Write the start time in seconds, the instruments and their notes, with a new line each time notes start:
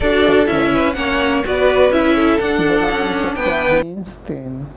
0.00 cello D4, viola F#4, violin A4 D5
0.46 cello C#4, viola E4, violin E5
0.72 violin B4
0.93 cello A#3, viola C#4, violin C#5 F#5
1.44 cello B3, viola F#4, violin B4 D5
1.90 cello C#4, viola E4, violin E5
2.15 violin A4
2.39 viola D4, cello D4, violin F#5
2.91 cello C#4
3.35 cello B3, violin B4 G5